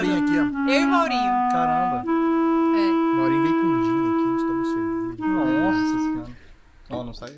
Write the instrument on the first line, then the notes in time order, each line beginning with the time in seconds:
clarinet
0.00 D4
0.50 C#4
1.04 B3
2.03 E4
5.18 D#4